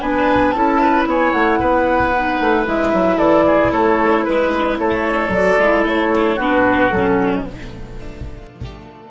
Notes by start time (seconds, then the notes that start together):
0.00 B3 D4 B4 G#5
0.50 C#4 E4 A5
0.56 A4
0.81 B4
1.06 B3 C#5 G#5
1.32 A3 F#5
1.59 B3 B4
2.16 D#4
2.40 A3
2.65 G#3 E4 E5
2.93 F#3
3.17 E3 A4 D5
3.46 G#4
3.71 A3 A4 C#5
4.23 G#3 B4
4.78 A3 A4 C#5
5.28 F#3 F#4 D5
5.58 G#3 E4
5.85 A3 C#5
6.35 B3 D4 F#4 B4
6.89 F#3 C#4 A4